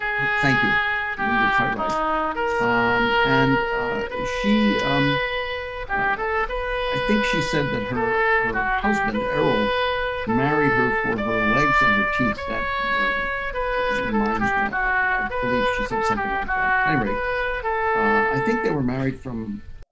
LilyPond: \new Staff \with { instrumentName = "oboe" } { \time 4/4 \tempo 4 = 102 gis'2 g'4 dis'4 | ais'2. b'4~ | b'2 g'8 a'8 b'4~ | b'4. a'4 fis'8 g'8 b'8~ |
b'4. a'4. d''4~ | d''4 cis''2 b'4 | a'8 g'8 fis'4 b'4 a'8 g'8 | fis'4 b'4 a'2 | }